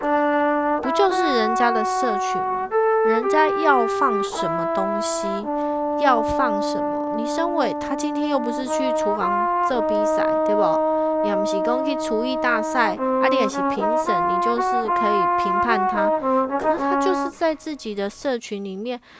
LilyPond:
\new Staff \with { instrumentName = "trombone" } { \time 4/4 \tempo 4 = 111 d'4. e'8 fis'2~ | fis'4 a'4 g'2 | e'2 d'2~ | d'1 |
dis'4 f'4 dis'2~ | dis'1 | c'4 cis'8 dis'8 f'4 fis'8 f'8~ | f'4 fis'8 dis'8 c'8 cis'16 dis'16 cis'4 | }